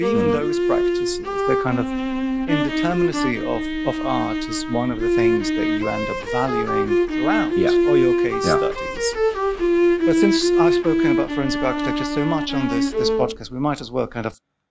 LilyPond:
\new Staff \with { instrumentName = "viola" } { \time 4/4 \tempo 4 = 144 ais4 f'2 g'4 | c'2 d'8 dis'8 f'8 d'8 | dis'1 | f'4 dis'4 c''4 ais'8 gis'8 |
g'8 f'8 dis'4 f'2 | g'4 c''8 ais'8 a'8 g'8 f'4 | e'4 f'4 e'4 d'4~ | d'2 cis'4 a4 | }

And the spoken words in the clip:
even mm-hmm. those practices. The kind of indeterminacy of, of art is one of the things that you end up valuing throughout yeah. all your case yeah. studies. But since I've spoken about forensic architecture so much on this, this podcast, we might as well kind of